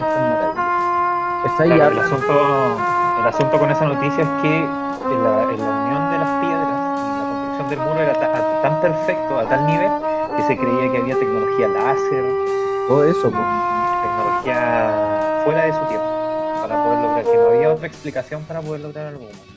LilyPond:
\new Staff \with { instrumentName = "trombone" } { \time 4/4 \tempo 4 = 108 dis'4 f'2 g'4 | gis'4 f'4 dis'4 cis'4~ | cis'4 c'4 cis'2~ | cis'2 dis'2~ |
dis'4 d'4 dis'8 d'8 c'4 | g'1 | f'2 dis'2~ | dis'2 d'4 ais4 | }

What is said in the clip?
estas maravillas. El, asunto, el asunto con esa noticia es que en la, en la unión de las piedras y la construcción del muro era ta- a- tan perfecto, a tal nivel, que se creía que había tecnología láser, todo eso, y tecnología fuera de su tiempo, para poder lograr, que no había otra explicación para poder lograr algo.